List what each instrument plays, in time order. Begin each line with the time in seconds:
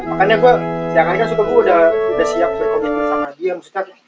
0.00 tuba E3, horn B3, flute G#4, clarinet E5
1.42 tuba G#3, horn E4, flute B4
1.88 tuba A3, horn A4, flute C#5
2.10 tuba B3, flute D5
2.32 tuba C#4, flute E5
2.58 tuba A3, flute C#5
2.80 tuba D4, flute D5, clarinet F5